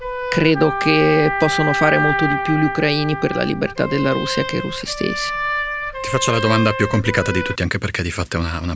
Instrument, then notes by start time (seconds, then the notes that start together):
oboe
0.00 B4
0.53 G4
3.75 C5
4.86 D5
5.93 C5
7.04 B4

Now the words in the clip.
credo che possono fare molto di più gli ucraini per la libertà della Russia che i russi stessi. Ti faccio la domanda più complicata di tutti, anche perché di fatto è una, una,